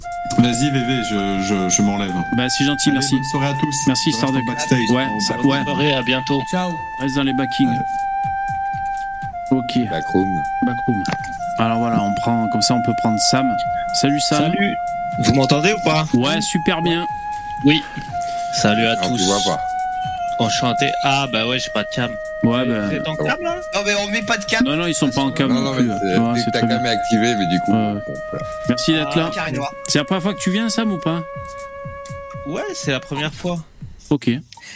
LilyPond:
\new Staff \with { instrumentName = "flute" } { \time 4/4 \tempo 4 = 58 f''2 g''4 a''4~ | a''2. g''4~ | g''4 f''8 g''4. f''4~ | f''2.~ f''8 gis''8~ |
gis''4. f''4 fis''4 f''8~ | f''8 dis''2.~ dis''8~ | dis''4 f''2 dis''4~ | dis''8 cis''2.~ cis''8 | }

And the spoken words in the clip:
Vas-y, VV, je, je, je m'enlève. Bah, c'est gentil, merci. Bonne soirée à tous. Merci, Starduck. Ouais, ça, ouais. Bonne soirée, à bientôt. Ciao. Reste dans les backings. Ok. Backroom. Backroom. Alors voilà, on prend, comme ça, on peut prendre Sam. Salut, Sam. Salut. Vous m'entendez ou pas? Ouais, super bien. Oui. Salut à non, tous. Tu vois pas. Enchanté. Ah bah ouais, j'ai pas de cam. Ouais, bah... Vous êtes en cam là? Non mais on met pas de cam. Non non, ils sont pas en cam non, non, plus. Ouais, ta cam est activée, mais du coup. Ouais. Bon, voilà. Merci d'être ah, là. C'est la première fois que tu viens, Sam, ou pas? Ouais, c'est la première fois. Ok.